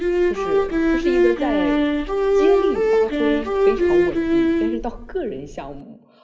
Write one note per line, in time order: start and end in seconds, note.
0.00 0.34 F4
0.35 0.69 G4
0.70 1.03 E4
1.03 1.37 F4
1.38 2.06 D4
2.07 2.75 G4
2.75 3.09 A4
3.09 3.43 D4
3.44 3.78 G4
3.78 4.12 F4
4.12 4.81 E4